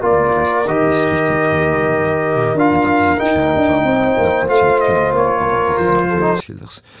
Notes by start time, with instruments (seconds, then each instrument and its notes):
0.00 tuba A#3, trombone F4, horn A#4, trumpet D5
0.66 tuba D#3, trombone G4, trumpet D#5
2.54 tuba D4, trombone F4, trumpet F5
3.18 trombone D#4, tuba D#4, trumpet G5
3.55 tuba D4
3.83 tuba C4, horn C5
4.17 tuba A#3
4.46 tuba A3, trombone F4, trumpet F5
4.80 trumpet D#5
5.12 tuba A#3, trumpet C#5
5.42 horn A#4
5.77 tuba F3, trumpet C5
6.08 horn A4
6.20 trombone D#4